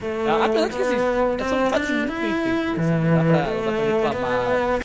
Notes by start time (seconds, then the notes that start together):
0.00 A3
0.71 B3
1.39 C4
1.75 D4
2.08 E4
2.76 E3
3.44 A3
4.12 B3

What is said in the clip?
Apesar de que, assim, são fases muito bem feitas, assim, não dá pra, não dá pra reclamar